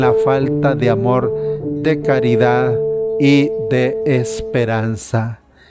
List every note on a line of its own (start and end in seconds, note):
0.00 0.40 A3
0.41 0.80 D3
0.80 1.20 G3
1.20 1.60 A3
1.62 2.01 D3
2.01 5.02 A3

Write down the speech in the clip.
la falta de amor, de caridad y de esperanza.